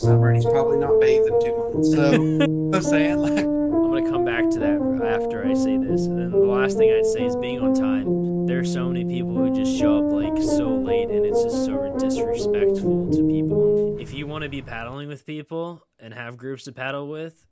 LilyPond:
\new Staff \with { instrumentName = "tuba" } { \time 4/4 \tempo 4 = 138 ais,4 ais4 a4 ais4 | dis2~ dis8 d'4.~ | d'8 e'4 f'8 e'8 d'8 c'8 ais8~ | ais8 c'4 f4 g4 a8~ |
a8 b4 c'4 f4.~ | f4. c'4 d'4 dis'8 | d'8 c'8 ais8 gis8 ais8 c'8 cis'8 c'8 | ais8 gis8 g8 f8 dis4 gis4 | }